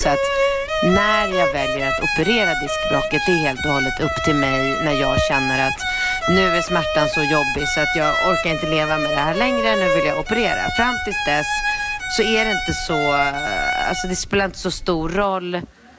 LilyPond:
\new Staff \with { instrumentName = "violin" } { \time 4/4 \tempo 4 = 135 cis''4. dis''8 e''4 cis''8 dis''8 | e''8 gis''8 fis''4 dis''4 gis''4 | fis''4 e''2 dis''4 | gis''4 fis''4 e''4 dis''4 |
gis''4 fis''4 e''4 dis''4~ | dis''4 cis''2 fis''4~ | fis''4 gis''2 fis''4~ | fis''4 f''4 fis''2 | }